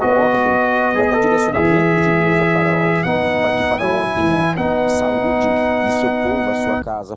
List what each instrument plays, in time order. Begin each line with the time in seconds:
0.00 tuba B3, trombone F#4, horn B4, trumpet D#5
0.94 trombone G#4
1.12 trombone A4
1.53 tuba E3, trombone G#4, trumpet E5
3.03 tuba B3, trombone D#4, trumpet F#5
3.78 tuba F#3, trombone E4, trumpet G#5
4.18 tuba E3
4.56 tuba B3, trombone D#4, trumpet F#5